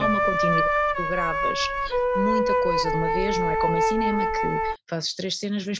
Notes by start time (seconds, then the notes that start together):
0.00 D5
0.94 C#5
1.90 B4
2.84 A4